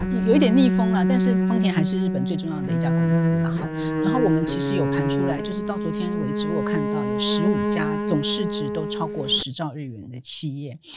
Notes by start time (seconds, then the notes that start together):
0.00 F#3
2.67 E3
3.61 D#3
4.47 C#3
5.36 G#3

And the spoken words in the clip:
有一点逆风了。但是丰田还是日本最重要的一家公司了哈。然后我们其实有盘出来，就是到昨天为止，我有看到有十五家总市值都超过十兆日元的企业，